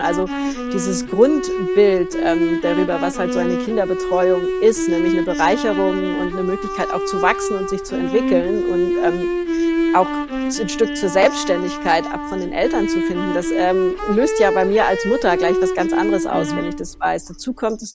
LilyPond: \new Staff \with { instrumentName = "viola" } { \time 4/4 \tempo 4 = 114 d'8 cis'8 b4 fis'2 | e'4 d'8 cis'8 b4 fis'4~ | fis'4 e'4 d'2 | g'2. c'4 |
f'2 e'4 d'8 c'8 | d'1 | e'4 d'8 e'8 fis'8 gis'8 a'4 | ais'4 fis'4 e'4 d'4 | }